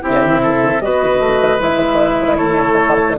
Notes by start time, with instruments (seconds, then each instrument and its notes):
0.00 bassoon C4, clarinet E4, oboe G4, flute E5
0.42 oboe A4
0.80 bassoon B3, clarinet F#4, oboe B4, flute D#5
1.19 bassoon A3
1.59 bassoon G#3, clarinet E4, flute E5
2.36 bassoon A3, oboe A4, flute C#5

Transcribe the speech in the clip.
Y hay muchos frutos que si tú te das cuenta todas traen esa parte de